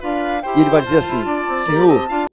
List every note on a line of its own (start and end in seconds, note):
0.00 0.44 D4
0.00 0.41 F4
0.00 0.42 B4
0.00 0.41 F5
0.41 0.85 E4
0.41 0.85 G4
0.41 1.25 C5
0.41 0.82 G5
0.85 1.06 F4
0.85 1.68 F4
0.85 1.66 A5
1.07 1.24 E4
1.24 1.45 D4
1.24 1.88 D5
1.48 1.66 C4
1.66 1.86 A#3
1.66 2.08 G4
1.66 1.87 A#5
1.88 2.08 C4
1.88 2.08 D#5
1.88 2.27 A5
2.08 2.27 D4
2.08 2.27 F4
2.08 2.27 F5